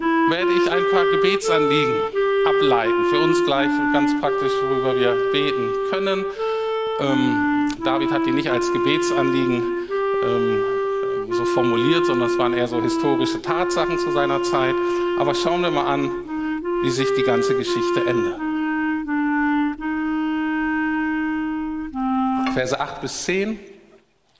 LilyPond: \new Staff \with { instrumentName = "clarinet" } { \time 4/4 \tempo 4 = 85 e'8 f'8 g'4 a'4 g'4 | f'4 d'4 g'2~ | g'4 a'4 d'4 e'4 | f'2 g'2 |
f'2 e'4 f'4~ | f'2. dis'8 f'8 | g'4 f'4 dis'4 d'4 | dis'2. c'4 | }